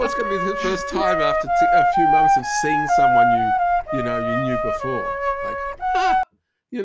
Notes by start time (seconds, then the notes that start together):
0.00 C#5
0.96 D#5
1.46 F5
1.92 G5
2.41 G#5
2.88 F5
3.35 F#5
3.58 F5
3.86 D#5
4.79 C#5
5.79 F#5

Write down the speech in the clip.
what's going to be the first time after t- a few months of seeing someone you you know you knew before. Like, you're